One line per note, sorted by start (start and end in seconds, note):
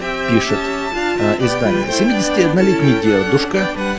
0.00 0.44 C4
0.00 0.92 G4
0.00 0.94 E5
0.00 0.46 G5
0.44 0.91 C#4
0.44 1.39 A5
0.92 1.17 D4
0.92 1.39 F4
0.92 1.17 F5
1.17 1.40 C4
1.17 1.39 E5
1.39 1.62 B3
1.39 1.61 G4
1.39 1.62 D5
1.39 2.56 G5
1.61 1.86 G3
1.61 1.84 F4
1.61 1.85 B4
1.85 2.09 A3
1.85 2.10 E4
1.85 2.08 C5
2.08 2.58 B3
2.08 2.57 D4
2.08 2.55 D5
2.56 3.04 C#4
2.56 3.02 E4
2.56 3.50 A4
2.56 2.81 A5
2.81 3.03 G5
3.02 3.96 D4
3.02 3.26 D4
3.02 3.50 F#5
3.26 3.50 C#4
3.51 3.75 B3
3.51 3.75 D5
3.51 3.77 G5
3.75 3.98 G3
3.75 3.98 B4
3.75 3.98 F#5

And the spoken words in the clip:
пишет э, издание. 71-летний дедушка